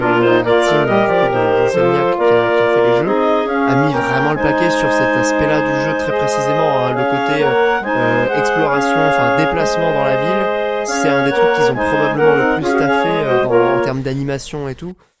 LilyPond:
<<
  \new Staff \with { instrumentName = "clarinet" } { \time 4/4 \tempo 4 = 138 ais'8 c''8 d''4 dis''8 d''8 c''4~ | c''4 d''2 dis''4 | f''4 g''4 gis''2~ | gis''2 dis''2 |
f''4 fis''4 gis''4 fis''4 | f''2 dis''2~ | dis''4 f''4 fis''4 gis''4 | fis''4 f''4 dis''4 cis''4 | }
  \new Staff \with { instrumentName = "clarinet" } { \time 4/4 f'4 ais'2. | a'4 ais'2 gis'4~ | gis'4 ais'4 c''2~ | c''1 |
cis''2 c''2 | cis''2 c''2~ | c''4 cis''2 c''4 | ais'4 gis'8 cis''4 c''8 ais'4 | }
  \new Staff \with { instrumentName = "saxophone" } { \time 4/4 d'8 dis'8 f'4 g'2 | f'2. dis'4 | cis'2 dis'2~ | dis'2 gis'2~ |
gis'4 ais'4 dis'4 gis'4~ | gis'1~ | gis'2 ais'4 dis'4 | cis'8 dis'8 f'16 fis'16 gis'4 fis'8 f'4 | }
  \new Staff \with { instrumentName = "bassoon" } { \time 4/4 ais,4 ais8 a8 g8 f8 dis4 | f4 ais2 c'4 | cis'4 ais4 gis2~ | gis1 |
cis'4 ais4 gis2 | cis'4 cis4 gis2~ | gis4 cis'4 ais4 gis4 | ais8 c'8 cis'4 gis4 ais4 | }
>>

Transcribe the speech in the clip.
la team du coup de d'Insomniac qui a, qui a fait les jeux a mis vraiment le paquet sur cet aspect-là du jeu très précisément, hein, le côté euh, euh, exploration, enfin déplacement dans la ville. C'est un des trucs qu'ils ont probablement le plus staffé euh, en termes d'animation et tout.